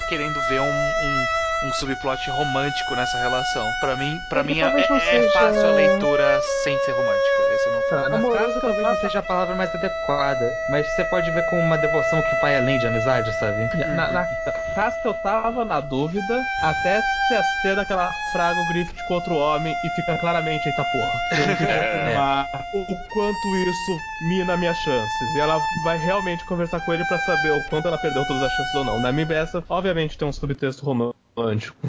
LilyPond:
\new Staff \with { instrumentName = "violin" } { \time 4/4 \tempo 4 = 65 e''2 fis''2~ | fis''4 e''8 d''8 cis''8 d''8 cis''4~ | cis''4 dis''4 e''2~ | e''1~ |
e''4. g''2 gis''8~ | gis''8 f''2.~ f''8~ | f''4 ais''4 a''2~ | a''4 g''4 fis''2 | }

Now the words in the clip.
querendo ver um, um, um subplot romântico nessa relação. Pra mim, pra É mim é, é seja- fácil a leitura sem ser romântica. Esse é meu ponto. Tá, Amoroso casca talvez não tava- seja a palavra mais adequada, mas você pode ver com uma devoção que vai além de amizade, sabe? Na, na casca eu tava na dúvida até ter a cena que ela fraga o Griffith com outro homem e fica claramente, eita porra. Que confirmar o quanto isso mina minhas chances. E ela vai realmente conversar com ele pra saber o quanto ela perdeu todas as chances ou não. Na minha essa, obviamente, tem um subtexto romântico.